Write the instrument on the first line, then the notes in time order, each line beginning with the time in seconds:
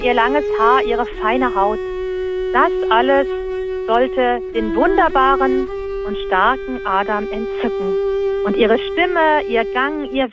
viola
0.00 G#4
1.14 F#4
4.53 E4
5.09 F#4
5.66 G4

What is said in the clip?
ihr langes Haar, ihre feine Haut. Das alles sollte den wunderbaren und starken Adam entzücken. Und ihre Stimme, ihr Gang, ihr